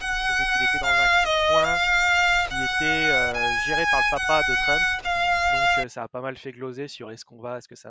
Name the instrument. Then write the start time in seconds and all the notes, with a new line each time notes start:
violin
0.00 F#5
0.83 F5
1.24 D#5
1.64 F5
2.50 F#5
3.34 G#5
4.16 F#5
5.04 F5